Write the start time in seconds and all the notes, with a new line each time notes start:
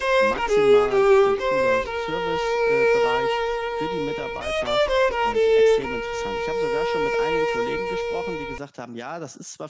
0.00 C5
0.36 A#4
0.48 G#4
0.90 G4
1.39 C5
1.85 A#4
4.41 D#5
4.66 D5
4.87 C5
5.11 A#4
5.34 A4
5.82 A#4